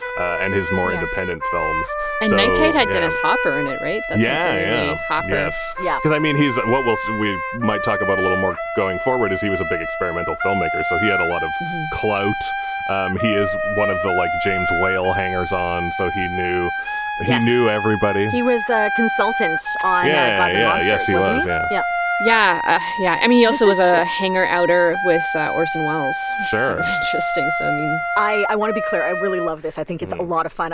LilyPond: \new Staff \with { instrumentName = "trumpet" } { \time 4/4 \tempo 4 = 65 b'4. c''8 d''4 b'4 | e''2~ e''16 c''4.~ c''16~ | c''16 d''4 e''2 f''8.~ | f''16 g''2 dis''4 f''8.~ |
f''16 g''2 gis''4.~ gis''16~ | gis''16 g''4 gis''4 g''4 f''8.~ | f''16 ais''2~ ais''8. g''4~ | g''4 f''2 dis''4 | }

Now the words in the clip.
uh, and his more yeah. independent films. And so, Night Tide had yeah. Dennis Hopper in it, right? That's yeah, yeah, Hopper. Yes, yeah. Because I mean, he's what we'll we might talk about a little more going forward is he was a big experimental filmmaker, so he had a lot of mm-hmm. clout. Um, he is one of the like James Whale hangers on, so he knew he yes. knew everybody. He was a consultant on yeah, uh, Gods and yeah, Monsters, yes, he wasn't was, he? Yeah. yeah. Yeah, uh, yeah. I mean, he also was a the... hanger outer with uh, Orson Welles. Sure, kind of interesting. So, I mean, I I want to be clear. I really love this. I think it's mm. a lot of fun.